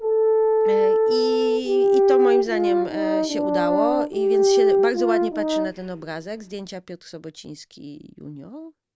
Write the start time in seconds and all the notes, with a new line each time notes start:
0.00 A4
1.64 G4
2.46 F4
2.88 D#4
3.28 D4
4.12 G4
4.93 F4
5.31 D#4